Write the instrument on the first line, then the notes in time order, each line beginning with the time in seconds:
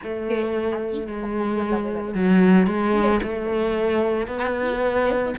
cello
0.03 A3
1.07 G#3
2.14 F#3
2.66 G#3
3.22 A3
4.27 B3